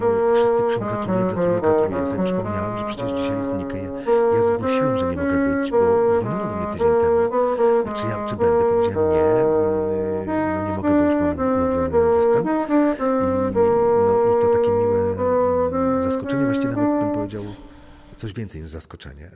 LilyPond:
\new Staff \with { instrumentName = "bassoon" } { \time 4/4 \tempo 4 = 111 ais4. gis8 fis8 f8 dis8 cis8 | fis8 gis4 cis2 ais8~ | ais8 c'4 cis'4 ais4 gis8~ | gis8 ais4 b8 ais8 gis4 ais8~ |
ais8 dis2~ dis8 dis'4 | d'4 c'4 ais4 dis'8 d'8 | c'4 ais2. | b4 c'4 cis'4 d'4 | }